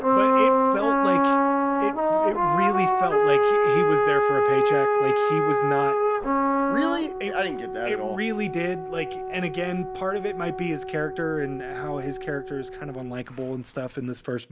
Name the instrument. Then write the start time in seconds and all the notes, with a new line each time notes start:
trombone
0.00 C4
0.78 C#4
1.94 D#4
2.34 F4
2.73 F#4
3.10 G#4
6.24 C#4
7.01 F#4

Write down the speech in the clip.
but it felt like it. It really felt like he was there for a paycheck. Like he was not. really, I didn't get that It at all. really did. Like, and again, part of it might be his character and how his character is kind of unlikable and stuff in this first